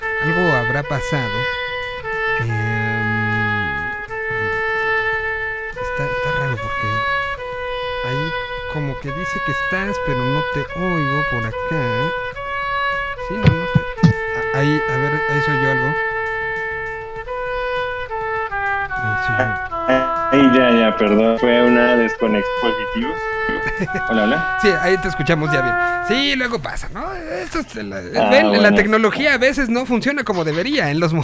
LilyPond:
\new Staff \with { instrumentName = "oboe" } { \time 4/4 \tempo 4 = 73 a'4 b'4. a'8 gis'4~ | gis'4 a'2 b'4 | cis''4 b'2 cis''4 | b'4 cis''4 b'4 cis''4 |
b'4 a'2.~ | a'4 b'4 a'8 g'8 fis'4 | e'2 a'4 b'4 | a'4 fis'2 f'4 | }